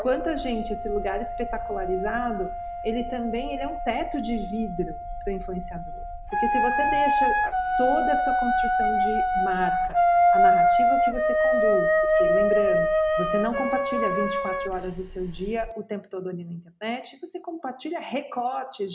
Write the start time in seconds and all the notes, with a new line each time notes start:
0.00 F5
6.29 G#5
7.49 F#5
9.92 F5
11.11 D#5
13.51 C#5